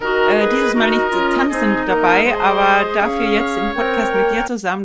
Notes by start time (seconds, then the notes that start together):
0.00 D#3 F#4 A#4 D#5
0.38 G#4 B4
0.74 D#4 F#4 A#4
1.09 C#4 F4
1.49 C4 D#4 G#4
1.86 A#3 A#4
2.23 G#3 G#4 C5
2.99 C#4 C#5 F5
3.74 C4 A#4 G5
4.12 A#3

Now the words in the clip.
äh, dieses Mal nicht tanzend dabei, aber dafür jetzt im Podcast mit dir zusammen.